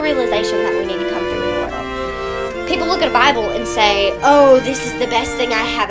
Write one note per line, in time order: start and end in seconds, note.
0.00 0.83 F4
0.00 1.68 F4
0.00 0.84 A4
0.00 0.84 C5
0.84 1.25 E4
0.84 1.68 B4
0.84 1.67 D5
1.27 1.69 D4
1.68 2.09 C4
1.68 2.52 G4
1.68 3.36 C5
1.68 2.52 E5
2.09 2.51 A#3
2.52 3.35 A3
2.52 4.18 F4
2.52 3.34 F5
3.34 4.16 A#3
3.34 5.83 A#4
3.34 4.17 D5
4.16 5.00 D#3
4.16 5.01 D#4
4.16 5.01 G5
5.01 5.83 A#3
5.01 5.83 D4
5.01 5.83 F5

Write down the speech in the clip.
realization that we need to come through in the world. People look at a Bible and say, Oh, this is the best thing I have